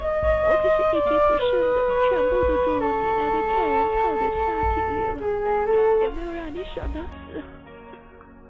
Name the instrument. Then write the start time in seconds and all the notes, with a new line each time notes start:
flute
0.00 D#5
0.94 D5
1.39 B4
2.80 A4
5.19 G#4
5.66 A4